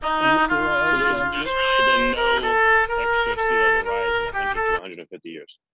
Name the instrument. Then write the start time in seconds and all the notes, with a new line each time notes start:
oboe
0.02 D#4
0.48 F4
1.45 C5
2.16 A#4
2.42 A4
2.88 A#4
3.36 A4
3.84 A#4
4.33 G4
4.55 A4